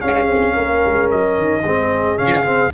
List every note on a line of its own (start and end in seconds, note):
0.00 1.62 C#4
0.00 0.27 C#4
0.00 0.54 G#4
0.00 1.08 F5
0.27 0.54 C4
0.54 0.84 A#3
0.54 1.62 A#4
0.85 1.11 G#3
1.10 1.38 F#3
1.10 2.17 D#5
1.38 1.63 D#3
1.63 2.17 G#3
1.63 2.17 C4
1.63 2.70 G#4
2.17 2.70 C#3
2.17 2.44 C#4
2.17 2.70 F5
2.44 2.70 C4